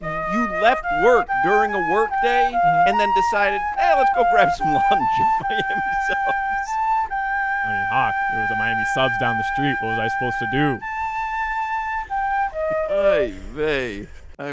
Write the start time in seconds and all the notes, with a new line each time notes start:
0.01 D#5
0.83 F5
1.27 G5
1.68 G#5
2.09 G5
2.52 F5
2.91 A#5
3.33 G#5
3.75 G5
4.13 F5
4.59 G5
4.99 A5
5.42 G5
6.66 A5
7.09 G5
10.80 A5
12.09 G5
12.52 D#5
12.88 D5